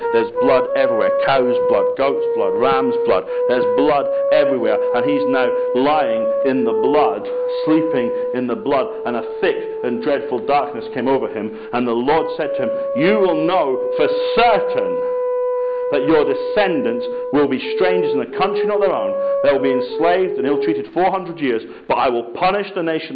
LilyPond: \new Staff \with { instrumentName = "horn" } { \time 4/4 \tempo 4 = 92 ais'8 b'8 cis''4 b'4 ais'4~ | ais'4 b'4 cis''4 b'4~ | b'4 cis''4 a'4 b'4~ | b'4 a'2.~ |
a'2~ a'8 b'8 cis''4~ | cis''4 b'2.~ | b'2. a'4 | gis'4 cis''4 b'8 a'8 gis'4 | }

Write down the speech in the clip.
There's blood everywhere cow's blood, goat's blood, ram's blood. There's blood everywhere. And he's now lying in the blood, sleeping in the blood. And a thick and dreadful darkness came over him. And the Lord said to him, You will know for certain that your descendants will be strangers in a country not their own. They will be enslaved and ill treated 400 years, but I will punish the nation